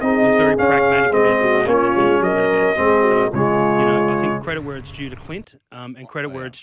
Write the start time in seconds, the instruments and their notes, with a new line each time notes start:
0.00 tuba C4, trombone D#4, horn G#4, trumpet D#5
0.57 trombone C#4, tuba C#4, trumpet F5
1.09 tuba G#3, trombone C4, trumpet D#5
1.40 horn F#4
1.65 tuba A#3, trombone C#4, horn F4, trumpet C#5
1.96 tuba G#3
2.19 tuba F#3, horn A#4, trumpet D#5
2.75 tuba G#3, trombone C4, horn G#4
3.01 horn F#4
3.30 tuba C#3, trombone G#3, horn F4, trumpet C#5